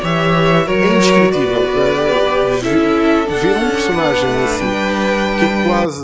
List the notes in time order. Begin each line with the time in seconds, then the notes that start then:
0.00 E3 G4 C#5 E5
0.65 F#3 F#4 A#4 C#5
1.31 B3 B4 D5
1.95 G4
2.61 C#4 E4 A4 E5
3.25 D4 F#5
3.58 C#4
3.93 B3 B4
4.26 A3
4.58 G3 G5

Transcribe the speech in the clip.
é, é indescritível. Uh, ver um personagem assim, que é quase.